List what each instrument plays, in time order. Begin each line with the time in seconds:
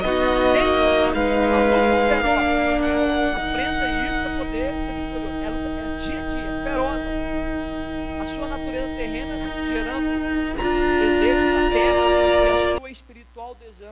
0.00 cello B3, viola D#4, violin F#4 D#5
0.59 cello A#3
1.13 cello G#3, violin B4 F5
2.22 cello A#3, viola D4, violin A#4
2.81 violin F#5
3.35 cello D#3, viola D#4
4.45 violin G5
9.44 cello D#4
10.57 cello D4, viola F4, violin A#5
11.70 cello A#3, violin D5